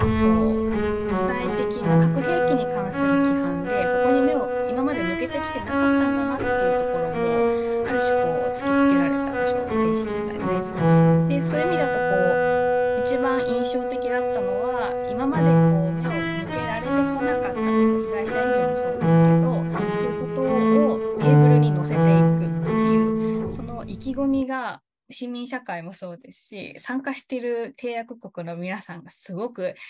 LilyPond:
\new Staff \with { instrumentName = "double bass" } { \time 4/4 \tempo 4 = 82 a4 gis8 fis8 gis8 e8 b4 | cis'4 b4.~ b16 e'8 dis'8 cis'16~ | cis'8. b4 ais4 b4 cis'16~ | cis'8. b8 a8 gis8 fis8 e4 b16~ |
b1~ | b4 e4 e'8 dis'8 cis'8 b8 | a4 b4 e4 gis4 | a4 d4 e4 a4 | }